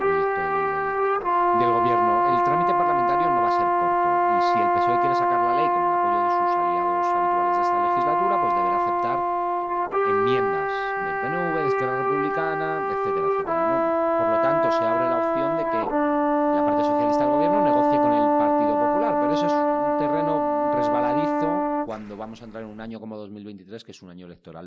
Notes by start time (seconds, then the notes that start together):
0.00 G4
1.21 F4
9.92 G4
13.46 E4
15.89 D4